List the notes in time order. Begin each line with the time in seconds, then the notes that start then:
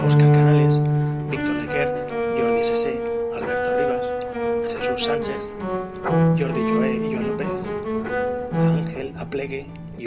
0.00 D3
1.35 D4
1.67 B3
2.09 A#3
3.46 B3
4.32 A#3
4.78 B3
5.00 A#3
5.21 G#3
5.61 F#3
6.09 E3
6.53 A3
7.20 G#3
7.42 F#3
7.64 G#3
7.84 A3
8.08 B3
8.51 E3